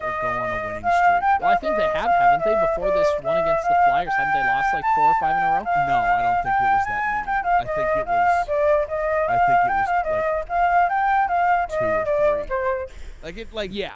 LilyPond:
\new Staff \with { instrumentName = "flute" } { \time 4/4 \tempo 4 = 149 dis''2 f''4 g''8 f''8 | dis''4 f''4 e''4 d''4 | e''4 f''4 g''2 | a''4 g''4 f''2 |
g''4 gis''4 g''8 f''8 dis''4 | f''4 d''4 dis''4 f''4 | g''8 f''8 dis''4 f''4 g''4 | f''4 dis''4 d''4 c''4 | }